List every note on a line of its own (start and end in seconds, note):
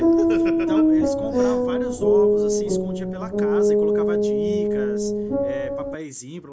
0.00 0.66 E4
0.66 0.99 D#4
1.00 1.32 C#4
1.32 1.98 B3
2.00 2.66 G#3
2.67 3.32 F#3
3.32 5.30 G#3
5.30 5.95 C#4